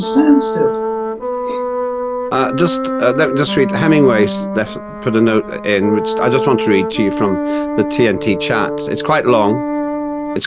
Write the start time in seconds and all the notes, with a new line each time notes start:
0.00 A3
1.19 B3
2.31 C4
3.45 G3
4.64 G#3
5.79 A3
6.92 D4
8.11 D3
9.24 D4